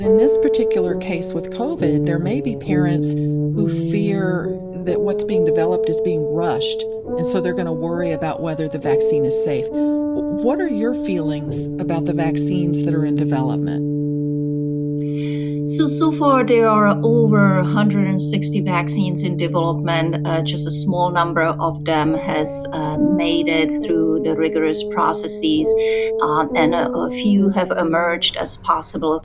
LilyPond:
\new Staff \with { instrumentName = "tuba" } { \time 4/4 \tempo 4 = 68 a4 fis4 d8 cis8 d4 | e4 fis8 gis8 a2 | b4 cis'4 a4 d'4~ | d'4 d2.~ |
d1~ | d1~ | d4 cis'4 d'4 gis4~ | gis4 a4 b4 fis4 | }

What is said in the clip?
in this particular case with COVID, there may be parents who fear that what's being developed is being rushed, and so they're going to worry about whether the vaccine is safe. What are your feelings about the vaccines that are in development? So, so far there are over 160 vaccines in development. Uh, just a small number of them has uh, made it through the rigorous processes, um, and a, a, few have emerged as possible